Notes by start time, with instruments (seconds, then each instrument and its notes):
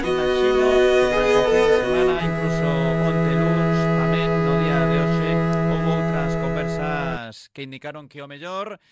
0.00 cello B3, viola F#4, violin B4 D#5
1.11 viola G#4
1.45 viola A4
1.82 viola F#4
2.14 viola G#4, violin E5
2.21 cello E3